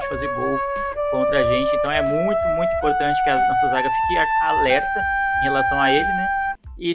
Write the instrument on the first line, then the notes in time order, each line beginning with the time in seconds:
flute
0.00 C#5
0.94 D5
1.90 E5
2.80 F#5
3.73 A5
4.68 G5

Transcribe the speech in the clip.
de fazer gols contra a gente. Então é muito, muito importante que a nossa zaga fique alerta em relação a ele, né? E